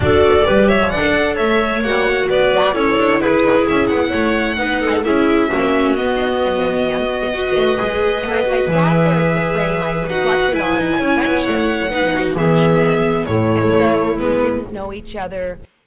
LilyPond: <<
  \new Staff \with { instrumentName = "violin" } { \time 4/4 \tempo 4 = 131 d''4. e''8 fis''4 e''4 | fis''4 d''4 cis''4 b'4 | e''8 fis''2~ fis''8 e''4~ | e''4 dis''2.~ |
dis''2. e''4~ | e''2 fis''4 gis''4~ | gis''4 fis''2 e''4~ | e''4 cis''2 b'4 | }
  \new Staff \with { instrumentName = "clarinet" } { \time 4/4 a'4 b'8 cis''8 d''4 cis''4~ | cis''4 b'4 a'4 gis'4~ | gis'4 cis''4 b'8 a'8 gis'4 | fis'1 |
b'1~ | b'1 | cis''2 b'8 fis'8 gis'4~ | gis'4 e'2. | }
  \new Staff \with { instrumentName = "viola" } { \time 4/4 fis'4 g'4 a'2 | fis'2 e'2~ | e'2 dis'4 e'4 | cis'4 b2. |
fis'4 gis'4 a'8 fis'8 gis'4~ | gis'2 fis'4 e'4~ | e'2 dis'4 b4~ | b4 a2 b4 | }
  \new Staff \with { instrumentName = "double bass" } { \time 4/4 d'4 g4 d'4 a4 | ais4 b4 cis'8 d'8 e'8 dis'8 | cis'8 b8 a4 b4 cis'4 | ais4 b2.~ |
b8 a8 gis4 b4 e4~ | e2 dis'4 e'8 dis'8 | cis'8 b8 a4 b4 e4~ | e4 a,4 a4 gis4 | }
>>